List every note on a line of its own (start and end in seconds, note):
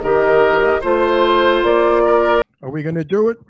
0.00 0.82 D#3
0.00 0.82 G4
0.00 0.81 A#4
0.00 0.81 D#5
0.81 1.62 A3
0.81 2.42 F4
0.81 2.02 C5
0.81 1.64 C5
1.62 2.42 A#3
1.62 2.42 D5
2.05 2.42 A#4